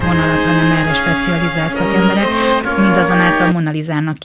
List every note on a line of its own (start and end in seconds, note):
0.00 0.85 G#3
0.00 0.89 D#4
0.00 1.76 G#4
0.00 0.87 C5
0.85 1.74 C#4
0.85 2.20 C#4
0.85 1.75 F5
1.75 2.22 G3
1.75 2.19 A#4
1.75 2.63 D#5
2.19 2.65 A3
2.19 2.64 C4
2.19 2.63 C5
2.63 3.52 A#3
2.63 3.09 C#4
2.63 3.07 F4
2.63 3.52 C#5
3.08 3.52 D#4
3.08 3.52 G4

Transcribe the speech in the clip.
vonalat, hanem erre specializált szakemberek. Mindazonáltal Monalizának